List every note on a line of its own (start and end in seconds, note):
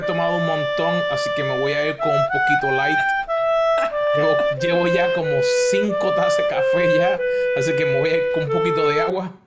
0.01 1.96 D5
1.98 2.28 E5
2.28 2.60 F#5
2.60 3.25 G5
3.26 3.90 E5
3.90 4.55 D5
4.57 5.21 C5
5.21 5.86 B4
5.88 6.52 D5
6.52 7.17 C5
7.17 8.47 B4
8.47 9.10 A4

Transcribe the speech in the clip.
he tomado un montón, así que me voy a ir con un poquito light. Llevo, ya como cinco tazas de café ya, así que me voy a ir con un poquito de agua